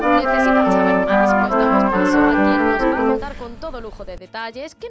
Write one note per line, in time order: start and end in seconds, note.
0.00 0.20 B3
0.00 0.22 D4
0.00 0.21 D5
0.00 0.23 F5
0.20 0.63 C4
0.20 1.07 C4
0.20 0.63 G4
0.20 0.43 E5
0.43 1.49 D5
0.63 1.07 F#3
0.63 1.05 A4
1.07 1.49 G3
1.07 1.50 B3
1.07 1.27 G4
1.27 1.47 F4
1.47 1.70 A3
1.47 1.92 C4
1.47 1.89 E4
1.47 2.31 C5
1.70 1.91 G3
1.91 2.11 F#3
1.91 2.78 D4
1.91 2.10 A4
2.10 2.32 D3
2.10 2.31 F#4
2.31 2.56 G3
2.31 3.16 G4
2.31 2.74 B4
2.56 2.77 A3
2.77 2.96 C4
2.77 2.95 E4
2.77 2.95 A4
2.95 3.17 A3
2.95 3.16 C4
2.95 3.05 B4
3.07 3.18 C5